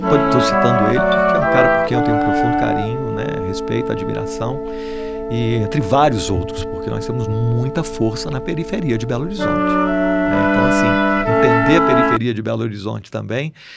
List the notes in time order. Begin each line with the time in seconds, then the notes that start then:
0.00 A3 C#4 E4 C#5
0.47 G3 B3
0.93 F#3 A3 F#4 D5
1.40 E3 G4 E5
1.87 D3 D4 A4 F#5
2.81 A3 C#4 E5
9.37 F#3 D4 D5
9.85 E5
10.29 G3 B4
11.25 A3 C#4 A4
11.73 E4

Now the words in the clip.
Uhum. Estou citando ele porque é um cara por quem eu tenho um profundo carinho, né? respeito, admiração. E entre vários outros, porque nós temos muita força na periferia de Belo Horizonte. né? Então, assim, entender a periferia de Belo Horizonte também.